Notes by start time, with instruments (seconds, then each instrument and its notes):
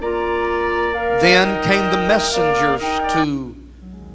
0.00 bassoon A#3, clarinet F4, oboe D5, flute A#5
0.92 clarinet A#4, flute F5
1.37 bassoon D#4, oboe D#5, flute G5
2.31 bassoon A#3, oboe D5, flute F5
2.79 bassoon D#4, oboe D#5, flute G5
3.03 oboe D5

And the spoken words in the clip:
Then came the messengers to